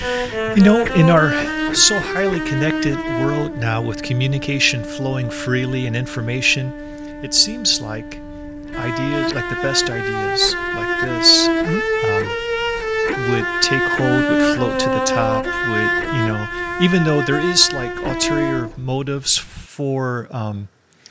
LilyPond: \new Staff \with { instrumentName = "cello" } { \time 4/4 \tempo 4 = 103 b8 a8 ais8 c'8 d'8 dis'8 f'8 g'8 | dis'4 e'4 d'2~ | d'1~ | d'2. e'4 |
f'4 g'4 f'4 e'4 | a'4 ais'4 a'8 g'8 f'4 | d'4 c'4. f'4 e'8 | f'2. e'4 | }